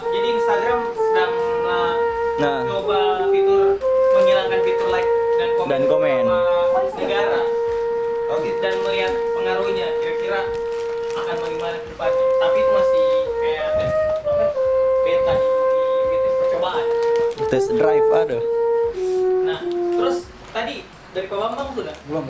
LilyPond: \new Staff \with { instrumentName = "horn" } { \time 4/4 \tempo 4 = 95 ais'4. a'8 ais'2~ | ais'8 gis'8 g'4 c''4 ais'4~ | ais'4 c''2 ais'4~ | ais'1~ |
ais'2. c''4~ | c''4 ais'8 dis''4 d''8 c''4~ | c''2~ c''8 ais'4 a'16 g'16 | a'4 ais'4 fis'4 f'4 | }